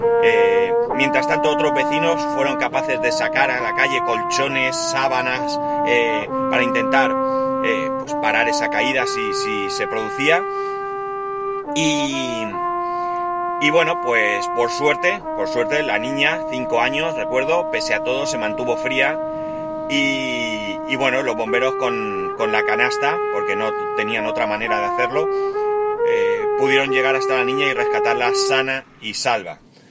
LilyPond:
\new Staff \with { instrumentName = "trombone" } { \time 4/4 \tempo 4 = 67 ais4 d'2 dis'4 | f'4 e'4 d'4 c'4~ | c'4 d'4 g'2~ | g'4 d'8 e'8 f'2~ |
f'4 dis'2.~ | dis'1 | g'4 gis'2 dis'8 f'8 | g'8 gis'8 ais'8 gis'8 g'4 gis'8 g'8 | }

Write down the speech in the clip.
Eh, mientras tanto, otros vecinos fueron capaces de sacar a la calle colchones, sábanas, eh, para intentar eh, pues parar esa caída si, si se producía. Y, y bueno, pues por suerte, por suerte, la niña, 5 años, recuerdo, pese a todo, se mantuvo fría. Y, y bueno, los bomberos con, con, la canasta, porque no tenían otra manera de hacerlo, eh, pudieron llegar hasta la niña y rescatarla sana y salva.